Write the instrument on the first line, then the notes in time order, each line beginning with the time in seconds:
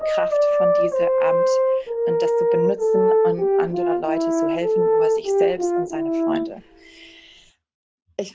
horn
0.00 D#5
0.31 D5
0.91 C5
1.86 A#4
2.78 A4
3.37 G4
3.72 F4
4.02 E4
4.61 A4
5.24 G4
5.58 F4
5.90 E4